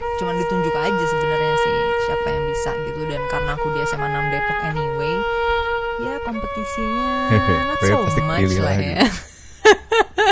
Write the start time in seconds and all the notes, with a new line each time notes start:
0.00 A#4
3.15 B4
3.57 A#4
3.96 G#4
4.74 A#4
6.33 C#5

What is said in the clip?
cuman ditunjuk aja sebenarnya sih siapa yang bisa gitu dan karena aku di SMA 6 Depok anyway, ya kompetisinya not so much lah ya.